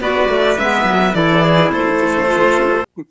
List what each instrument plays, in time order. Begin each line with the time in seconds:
0.00 cello B3, clarinet F#4, trumpet B4, violin D5
0.29 cello A3
0.57 cello G#3, clarinet B3, violin E5
0.84 cello F#3
1.13 cello E3, clarinet E4, trumpet A4, violin D5
1.43 trumpet G#4
1.71 cello A3, trumpet A4, violin C5
2.25 clarinet F4